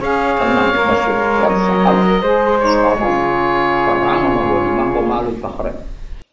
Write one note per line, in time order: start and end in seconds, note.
0.00 0.37 C#4
0.00 0.73 G#4
0.00 1.85 C#5
0.00 1.48 F5
0.37 0.74 C4
0.73 1.10 A#3
0.73 2.21 A#4
1.10 1.48 G#3
1.48 2.21 F#3
1.48 2.59 D#5
1.85 2.04 C5
2.07 2.21 A#4
2.21 2.96 G#3
2.21 2.60 G#4
2.21 2.96 C5
2.59 2.98 D#4
2.59 5.18 C#5
2.97 5.22 C#3
2.97 5.20 F4
2.97 5.19 G#4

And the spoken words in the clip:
tenang terus masyur suatu saat ono perang ono ghanimah komalul bahrain